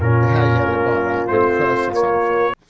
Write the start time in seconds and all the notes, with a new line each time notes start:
0.00 A#2 C#4 F4 A#4
0.65 A#3
1.27 A3 C4 C5
1.91 A#3 C#5